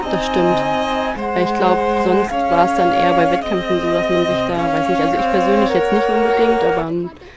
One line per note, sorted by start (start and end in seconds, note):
0.00 1.13 C4
0.00 1.16 D#4
0.00 1.15 D#5
0.00 1.17 G#5
1.16 2.29 G#3
1.16 5.68 G#4
1.16 2.29 C5
1.16 2.28 F#5
2.28 3.42 C#4
2.28 3.41 C#5
2.28 3.41 F5
3.41 4.55 C4
3.41 4.54 D#5
4.55 5.12 C#4
4.55 6.84 C#5
4.55 5.68 F5
5.16 5.71 C4
5.68 6.84 A#3
5.68 6.81 A#4
5.68 6.81 F#5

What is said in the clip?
das stimmt. Ja, ich glaube, sonst war es dann eher bei Wettkämpfen so, dass man sich mhm. da, weiß nicht, also ich persönlich jetzt nicht unbedingt, aber